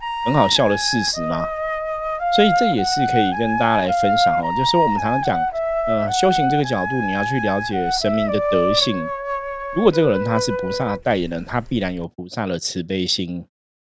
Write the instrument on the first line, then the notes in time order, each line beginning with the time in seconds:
flute
0.00 A#5
0.55 G#5
1.12 D#5
2.19 F5
2.76 F#5
3.31 G#5
3.86 F5
4.42 A#5
4.97 G#5
5.23 F#5
5.52 E5
6.06 F#5
6.62 G#5
7.71 F#5
8.00 E5
8.27 D5
8.80 C#5
9.91 B4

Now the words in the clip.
很好笑的事实吗？所以这也是可以跟大家来分享哦，就是我们常常讲。呃，修行这个角度，你要去了解神明的德性。如果这个人他是菩萨的代言人，他必然有菩萨的慈悲心。